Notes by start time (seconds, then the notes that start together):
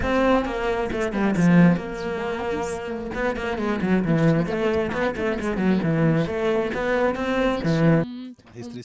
0.02 C4
0.45 A#3
0.92 A3
1.12 G3
1.36 F3
1.76 A#3
3.14 B3
3.35 A#3
3.57 G#3
3.81 F#3
4.04 E3
4.46 A3
4.92 B3
5.16 A3
5.40 G#3
5.57 F#3
5.83 E3
6.26 A3
6.73 B3
7.15 C4
7.63 E3